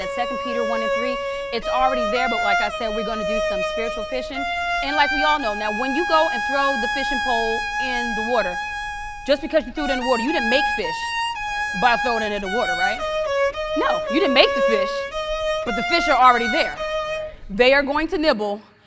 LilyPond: \new Staff \with { instrumentName = "violin" } { \time 4/4 \tempo 4 = 111 cis''2. dis''4 | f''4 dis''2. | f''4 g''4 gis''2~ | gis''1~ |
gis''2 fis''8 ais''8 gis''4 | ais''4 gis''2 fis''4 | dis''8 cis''8 dis''4 cis''2 | dis''4 f''4 fis''4 dis''4 | }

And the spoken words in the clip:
That's 2 Peter 1 and 3. It's already there, but like I said, we're going to do some spiritual fishing. And like we all know, now when you go and throw the fishing pole in the water, just because you threw it in the water, you didn't make fish by throwing it in the water, right? No, you didn't make the fish, but the fish are already there. They are going to nibble,